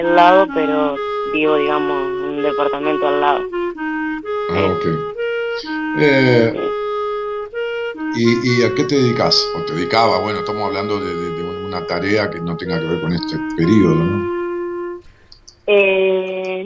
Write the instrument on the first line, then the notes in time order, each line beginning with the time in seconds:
clarinet
0.02 D#4
0.47 C#4
0.92 G#4
1.42 F#4
2.34 G#4
2.79 F#4
3.49 F4
3.74 D#4
4.22 G#4
5.14 A#4
5.63 D#4
6.53 G#4
7.52 A#4
7.94 D#4
8.22 F4
8.44 F#4
8.92 G#4
12.65 A#4
13.14 D#4
13.60 F4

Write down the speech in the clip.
al lado, pero vivo, digamos, en un departamento al lado. Ah, ok. Eh, Sí. ¿y, y a qué te dedicas? ¿O te dedicaba? Bueno, estamos hablando de, de- de una tarea que no tenga que ver con este periodo, ¿no? Eh,